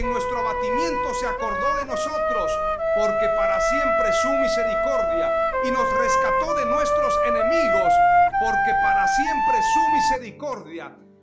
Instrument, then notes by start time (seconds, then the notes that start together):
flute
0.01 B4
1.38 C#5
1.88 D#5
2.77 E5
5.52 C5
6.46 D5
7.38 E5
7.83 F5
8.32 G5
9.23 A5